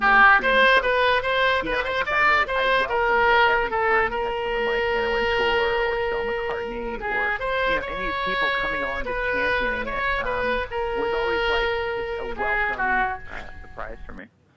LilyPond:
\new Staff \with { instrumentName = "oboe" } { \time 4/4 \tempo 4 = 146 g'4 c''4 b'4 c''4 | b'8 c''8 d''4 c''4 ais'4~ | ais'4 a'4 ais'2~ | ais'1~ |
ais'4 gis'4 c''4 cis''4~ | cis''2 b'2 | cis''4 b'4 ais'2~ | ais'2 gis'4 fis'4 | }